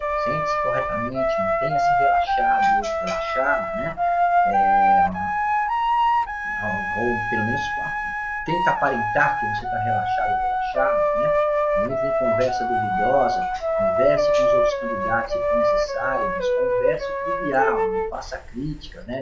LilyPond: \new Staff \with { instrumentName = "flute" } { \time 4/4 \tempo 4 = 106 d''2 e''4 f''4 | g''4 e''2 f''4 | g''4 gis''4 ais''4 gis''4~ | gis''2. ais''8 gis''8~ |
gis''4 fis''2 d''4~ | d''4 e''4 fis''2 | e''4 d''4 cis''4 d''4 | cis''4 b'4 cis''4 a'4 | }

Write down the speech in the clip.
Sente-se corretamente, mantenha-se relaxado ou relaxada, né? É, ou, ou pelo menos tenta aparentar que você está relaxado ou relaxado, né? Não entre em conversa duvidosa, converse com os outros candidatos se for necessário, mas converse o trivial, não faça críticas, né?